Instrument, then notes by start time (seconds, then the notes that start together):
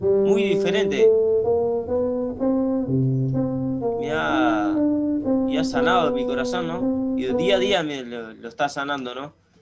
tuba
0.01 G3
0.96 A3
1.44 A#3
1.87 B3
2.39 C4
2.87 C3
3.33 C4
3.81 A#3
4.29 D#4
4.74 D4
5.24 C4
5.73 B3
6.80 C4
7.29 B3